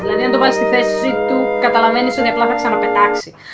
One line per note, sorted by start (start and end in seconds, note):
0.00 1.07 G3
0.00 2.14 D#4
0.00 1.08 A#4
0.00 1.07 D#5
1.07 2.14 G#3
1.07 2.17 B4
1.07 3.21 F5
2.15 3.21 A#3
2.15 3.21 D4
2.15 2.68 A#4
2.68 3.21 G#4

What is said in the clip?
Δηλαδή, αν το βάλεις στη θέση του, καταλαβαίνεις ότι απλά θα ξαναπετάξει.